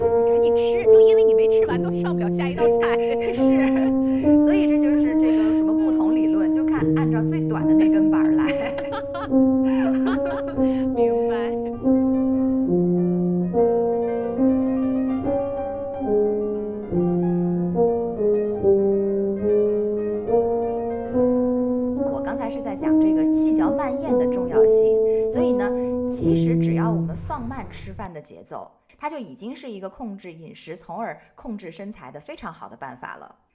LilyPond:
\new Staff \with { instrumentName = "tuba" } { \time 4/4 \tempo 4 = 71 ais4 a4 f4 ais4 | c'4 d'4 dis'2 | dis4 dis'4 cis'4 c'4 | cis'8 c'8 ais4 c'4 f4 |
ais4 c'4 cis'4 gis4 | f4 ais8 gis8 g4 gis4 | ais4 b4 cis'4 dis'4 | cis'8 b8 a4 b4 e4 | }